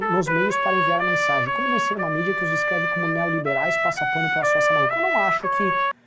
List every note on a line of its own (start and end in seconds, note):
0.00 0.25 A4
0.26 0.50 B4
0.50 0.99 C#5
0.99 1.46 D5
1.46 1.95 C#5
1.98 3.44 D5
3.44 3.94 E5
3.96 4.42 F#5
4.42 4.90 D5
4.90 5.39 E5
5.42 5.92 C#5